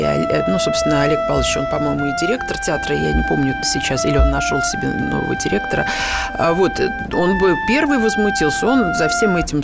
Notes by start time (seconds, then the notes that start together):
0.00 E5
1.96 F5
2.36 G5
3.94 E5
4.32 F5
4.70 G5
7.11 A5
7.87 G5
8.65 F5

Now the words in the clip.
Оле- ну, собственно, Олег Павлович, он, по-моему, и директор театра, я не помню сейчас, или он нашел себе нового директора. А Вот, он бы первый возмутился, он за всем этим